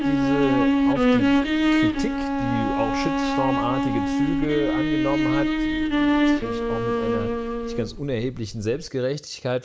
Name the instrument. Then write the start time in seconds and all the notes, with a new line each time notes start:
viola
0.00 C#4
0.95 B3
1.19 C#4
1.44 D#4
1.94 C#4
4.48 D#4
5.90 D4
6.42 A#3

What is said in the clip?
diese, auf die Kritik, die auch Shitstorm-artige Züge angenommen hat, sicherlich auch mit einer nicht ganz unerheblichen Selbstgerechtigkeit